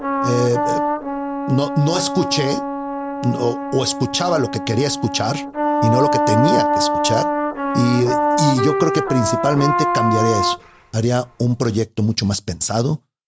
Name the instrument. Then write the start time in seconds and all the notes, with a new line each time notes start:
trombone
0.00 C#4
0.51 D4
1.00 C#4
5.53 D4
7.55 C#4
8.06 D4
8.56 G4
9.07 E4
9.58 F4